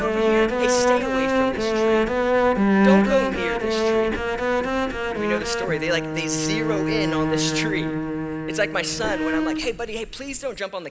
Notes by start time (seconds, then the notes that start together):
0.00 A3
0.49 B3
1.01 C4
1.56 A3
2.07 B3
2.56 G3
3.05 C4
3.35 A#3
3.60 A3
4.15 A#3
4.38 B3
4.64 C4
4.91 A#3
5.15 G#3
5.41 A#3
5.67 D#3
9.06 D#4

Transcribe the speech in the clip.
over here, hey, stay away from this tree. Don't go near this tree. And we know the story. They like they zero in on this tree. It's like my son when I'm like, "Hey, buddy, hey, please don't jump on the